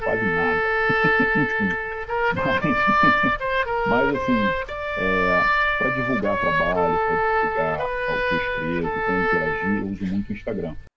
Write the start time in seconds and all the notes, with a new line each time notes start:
0.00 A4
2.08 A#4
2.35 C5
2.61 D5
3.39 C5
3.65 A#4
4.13 C5
4.67 D5
6.23 C#5
6.75 A4
7.78 B4
8.83 A4